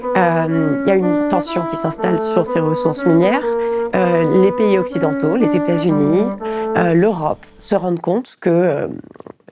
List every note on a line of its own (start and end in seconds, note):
0.00 0.47 B3
0.47 0.96 C#4
1.01 1.46 D4
1.46 1.95 E4
1.97 2.45 A3
2.45 2.94 B3
2.96 3.19 C#4
3.19 3.40 B3
3.40 3.90 A#3
3.92 4.89 B3
4.89 5.38 C#4
5.38 5.87 D4
5.87 6.37 G3
6.39 6.88 A3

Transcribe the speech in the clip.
Euh, il y a une tension qui s'installe sur ces ressources minières. Euh, les pays occidentaux, les États-Unis, l'Europe se rendent compte que